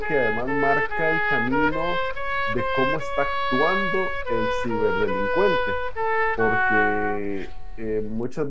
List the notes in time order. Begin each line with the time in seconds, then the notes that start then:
0.00 G#4
0.46 A4
0.89 G#4
1.50 A#4
1.71 C5
2.15 C#5
2.56 C5
2.98 C#5
4.25 B4
4.68 A#4
5.06 B4
5.95 A4
6.37 F#4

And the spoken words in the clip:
que además marca el camino de cómo está actuando el ciberdelincuente, porque eh, muchas